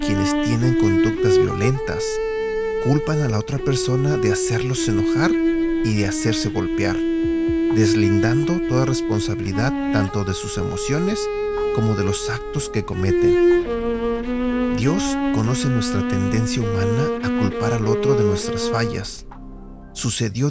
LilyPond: \new Staff \with { instrumentName = "viola" } { \time 4/4 \tempo 4 = 101 d'4 e'4 fis'8 g'8 a'4~ | a'2 fis'2 | e'2 dis'4 e'4~ | e'1 |
cis'4 gis'2.~ | gis'4.~ gis'16 fis'16 f'4 ais4 | b4 cis'4 b2 | ais4 b8 ais8 gis4 ais4 | }